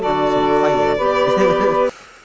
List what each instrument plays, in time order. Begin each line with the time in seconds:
0.00 bassoon D3, clarinet F#4, saxophone A4, violin D5
0.96 bassoon B3, clarinet G4, saxophone B4